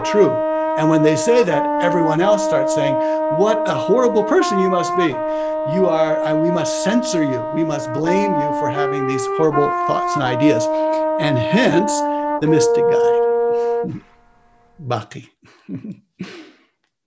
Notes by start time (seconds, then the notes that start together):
0.00 D#4
1.46 D4
2.19 D#4
4.38 F4
5.10 D#4
8.05 D4
8.75 G4
9.52 F4
10.23 D#4
11.68 D4
12.42 A#3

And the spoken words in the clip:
true. And when they say that, everyone else starts saying, what a horrible person you must be. You are, and we must censor you. We must blame you for having these horrible thoughts and ideas. And hence the mystic guide, Bhakti.